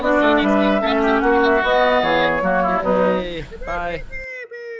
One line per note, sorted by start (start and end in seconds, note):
0.00 0.20 B3
0.00 0.80 D4
0.00 0.43 F#4
0.00 0.41 D5
0.21 0.41 A3
0.42 0.82 G3
0.42 0.81 B4
0.42 1.19 E5
0.80 1.21 A3
0.80 1.60 C#4
0.80 1.01 A4
1.02 1.21 G4
1.19 1.61 A#3
1.19 2.01 F#4
1.19 1.39 F#5
1.44 1.64 E5
1.62 2.02 B3
1.62 2.41 B3
1.62 2.03 D#5
2.02 2.41 E3
2.02 2.42 G#4
2.02 2.83 C#5
2.41 2.81 F#3
2.41 2.81 A#3
2.41 2.62 F#4
2.62 2.82 E4
2.82 3.22 B2
2.82 3.24 F#3
2.82 3.24 D#4
2.82 3.23 B4